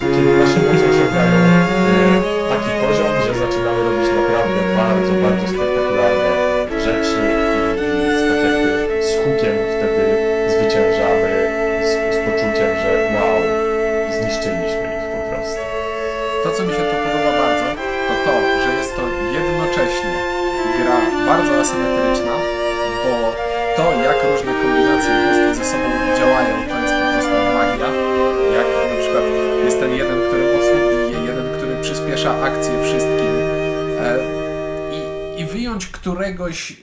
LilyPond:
<<
  \new Staff \with { instrumentName = "violin" } { \time 4/4 \tempo 4 = 54 f''2 dis''4 cis''4~ | cis''4 d''4 e''4 fis''4 | e''1~ | e''2. f''4 |
g''4 a''2. | ais''4 f''4 g''4 gis''4 | g''8 f''8 dis''2 d''4 | dis''1 | }
  \new Staff \with { instrumentName = "violin" } { \time 4/4 gis'4 cis''4. c''8 ais'4~ | ais'4 b'4 a'2~ | a'1~ | a'2 cis''4 d''4 |
c''2. d''4~ | d''4. c''8 ais'4 c''4 | d''4 c''2 ais'4~ | ais'1 | }
  \new Staff \with { instrumentName = "viola" } { \time 4/4 f'8 fis'8 gis'2 f'4 | fis'2 e'4 d'4 | cis'1~ | cis'2 a'2 |
g'4 f'2.~ | f'4 ais'8 gis'8 g'8 f'8 dis'4 | d'4 g'4 fis'4 f'4 | g'1 | }
  \new Staff \with { instrumentName = "cello" } { \time 4/4 cis8 dis8 f8 fis8 gis4 ais4 | fis4 b4 cis'4 d'4 | a1~ | a2. d'4 |
e'4 f'4. e'8 d'8 c'8 | ais2 dis'8 d'8 c'4 | b4 c'8 ais8 a4 ais4 | dis1 | }
>>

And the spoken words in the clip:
kiedy nasze moce osiągają y, taki poziom, że zaczynamy robić naprawdę bardzo, bardzo spektakularne rzeczy i tak jakby z hukiem wtedy zwyciężamy z, z poczuciem, że wow, zniszczyliśmy ich po prostu. To, co mi się to podoba bardzo, to to, że jest to jednocześnie gra bardzo asymetryczna, bo to, jak różne kombinacje boost ze sobą działają, to jest po prostu magia. Jak na przykład jest ten jeden, który mocno bije, jeden, który przyspiesza akcję wszystkim. E, I, I wyjąć któregoś